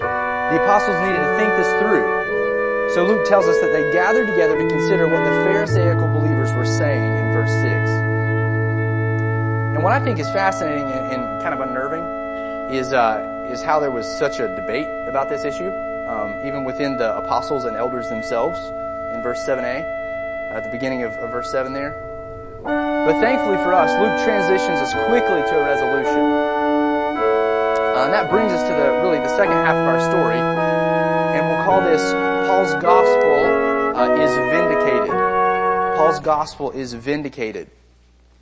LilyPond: <<
  \new Staff \with { instrumentName = "trumpet" } { \time 4/4 \tempo 4 = 53 d''2. cis''4 | b'4 a'2.~ | a'4 e''2.~ | e''1~ |
e''1 | fis''4 g''2 fis''4~ | fis''2 gis''2 | fis''4 e''4 dis''4 cis''4 | }
  \new Staff \with { instrumentName = "horn" } { \time 4/4 b'4 a'4 b'4. a'8~ | a'8 gis'8 e'2.~ | e'4 a'2.~ | a'1~ |
a'1~ | a'4 b'4 a'2 | cis''4 b'2. | ais'4 gis'4 fis'8 gis'8 ais'4 | }
  \new Staff \with { instrumentName = "trombone" } { \time 4/4 fis'2 e'2~ | e'8 d'8 cis'2.~ | cis'1~ | cis'1~ |
cis'1 | d'2 e'4 d'4 | e'4 dis'4 e'4 dis'4 | cis'4 b8 cis'8 dis'8 e'8 fis'4 | }
  \new Staff \with { instrumentName = "tuba" } { \time 4/4 b4 fis4 gis4 a4 | e4 a,2.~ | a,4 a2.~ | a1~ |
a1 | d'8 cis'8 b4 cis'4 d'4 | a4 b4 e2 | fis4 gis8 ais8 b4 fis4 | }
>>